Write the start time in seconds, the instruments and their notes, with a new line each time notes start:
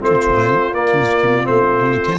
0.00 tuba A3, trombone C4, horn F4, trumpet C5
0.73 trombone A#3, tuba A#3, trumpet D5
1.43 tuba A3, trombone C4, trumpet C5